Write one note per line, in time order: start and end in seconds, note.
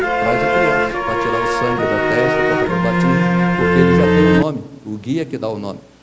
0.00 0.90 A3
0.00 1.76 F4
0.00 0.92 C5
0.00 0.88 F5
0.91 1.77 A#3
0.91 3.57 A#4
0.91 1.78 C#5
1.76 2.66 D#3
1.76 2.64 F#4
1.76 2.66 D#5
2.66 3.56 F3
2.66 3.99 F4
2.66 4.42 C5
3.57 4.42 F2
3.57 4.42 A4
4.01 4.42 D#4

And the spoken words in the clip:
traz a criança para tirar o sangue da testa, para fazer o batismo, porque ele já tem um nome, o guia que dá o nome.